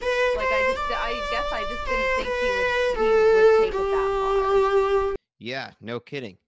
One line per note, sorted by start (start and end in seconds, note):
0.01 0.38 B4
0.39 0.76 C5
0.76 1.86 D5
1.86 2.23 C5
2.24 2.95 B4
2.95 3.69 A4
3.72 5.16 G4